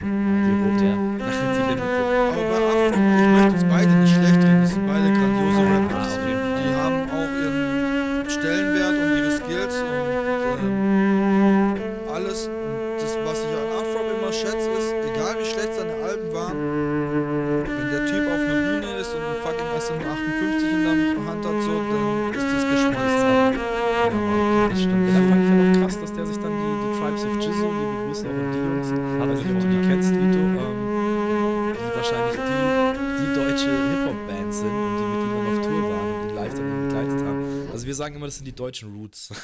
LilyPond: \new Staff \with { instrumentName = "cello" } { \time 4/4 \tempo 4 = 51 g4 c'8 b8 a8 g8 f4 | g4 c'4 cis'4 d'4 | b4 g4 a2~ | a2 d4 d'4 |
ais4 dis'4 gis4 cis'8 c'8 | ais8 gis8 fis4 gis2 | cis4 fis4 gis4 ais8 c'8 | cis'4 gis2 cis4 | }